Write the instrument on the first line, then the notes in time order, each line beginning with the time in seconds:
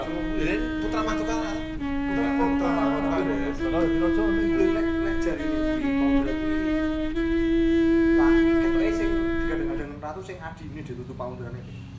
viola
0.00 D#4
1.78 C#4
3.59 E4
5.37 D#4
5.81 C#4
6.25 D#4
7.14 E4